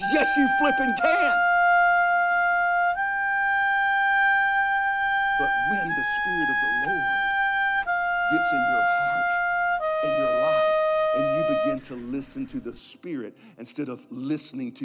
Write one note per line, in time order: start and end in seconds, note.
0.00 0.98 G5
0.99 2.95 F5
2.95 5.87 G5
5.87 6.85 G#5
6.85 7.84 G5
7.85 9.79 F5
9.79 11.75 D#5